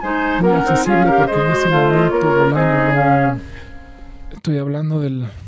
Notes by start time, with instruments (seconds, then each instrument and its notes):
0.00 bassoon G#3, clarinet D#4, oboe C5, flute G#5
0.41 bassoon A#3, clarinet C#4, oboe A#4, flute F#5
0.63 bassoon C4, clarinet D#4
0.84 bassoon C#4, clarinet F4, oboe G#4, flute F5
1.06 clarinet G4, oboe A#4
1.26 bassoon G#3, clarinet G#4, oboe C5, flute D#5
1.49 clarinet F#4
1.69 bassoon A3, clarinet F4, flute F5
1.89 flute D#5
2.09 bassoon A#3, oboe A#4, flute C#5
2.53 bassoon C4, clarinet D#4, oboe G#4, flute D#5
2.94 clarinet C#4, bassoon C#4, flute F5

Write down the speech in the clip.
muy accesible porque en ese momento Bolaño no... Estoy hablando del...